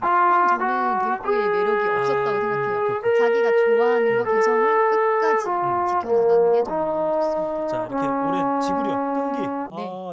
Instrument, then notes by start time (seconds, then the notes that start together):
trombone
0.02 F4
0.59 F#4
1.24 G#4
3.02 A#4
4.24 A4
5.45 F4
6.04 A#3
6.69 D#4
7.88 C#4